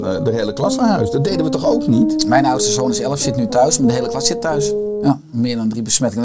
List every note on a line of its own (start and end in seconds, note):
0.00 0.63 C#4
0.63 0.95 C4
0.96 1.28 A#3
1.29 1.61 C4
1.63 1.90 D4
1.90 2.52 D#4
2.52 3.16 G#3
3.21 3.49 C#4
3.49 3.81 B3
3.83 4.47 A#3
4.50 5.08 G#3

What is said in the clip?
de hele klas naar huis. Dat deden we toch ook niet? Mijn oudste zoon is elf, zit nu thuis, maar de hele klas zit thuis. Ja, meer dan drie besmettingen.